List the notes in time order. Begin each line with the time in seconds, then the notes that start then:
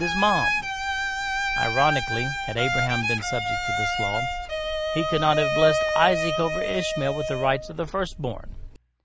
0.00 G#5
0.62 G5
2.57 F5
2.89 G5
3.03 G#5
3.21 F5
4.49 D#5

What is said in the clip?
his mom. Ironically, had Abraham been subject to this law, he could not have blessed Isaac over Ishmael with the rights of the firstborn.